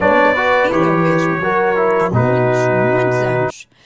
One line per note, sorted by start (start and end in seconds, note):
0.00 0.70 B3
0.00 0.35 D4
0.00 0.33 C#5
0.00 0.70 D5
0.33 0.71 F#4
0.33 1.39 B4
0.71 1.39 E3
0.71 1.41 G4
0.71 2.12 C#5
1.39 2.10 F#3
1.39 1.76 F#4
1.39 2.11 A#4
1.76 2.11 E4
2.11 3.50 B2
2.11 3.50 D#4
2.11 3.50 F#4
2.11 3.50 B4